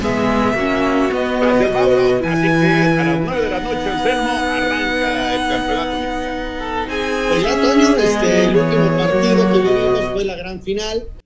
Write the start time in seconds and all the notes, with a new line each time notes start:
0.00 G#3 B3 G#4 E5
0.53 A#3 C#4 F#4
1.10 B3 D#5
1.64 B2 F#4 B4
2.19 E3 E4 G#5
3.31 B3 D#4 F#5
6.59 A4
6.88 C4 G#4 G#5
7.43 C#4 E5
7.97 G#3 B3 D#5
8.26 F#3
8.51 E3 C#5
9.09 F#3 A#3 F#4
9.62 B2 F#3 D#5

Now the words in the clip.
Gracias, Mauro. Así que a las nueve de la noche, Anselmo, arranca el campeonato mexicano. Pues ya, Toño, este, el último partido que vivimos fue la gran final,